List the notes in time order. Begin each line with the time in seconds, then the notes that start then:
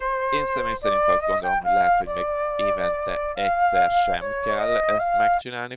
0.00 C5
0.82 D5
1.21 D#5
1.42 G5
1.63 F5
2.06 D5
3.35 F5
4.19 C#5
4.58 D#5
4.99 F5